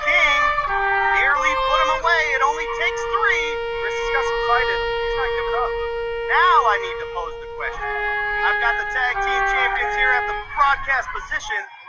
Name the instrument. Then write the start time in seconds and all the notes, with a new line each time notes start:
oboe
0.00 D5
0.67 G4
1.35 C5
2.03 A#4
7.79 G#4
9.13 G4
9.79 G#4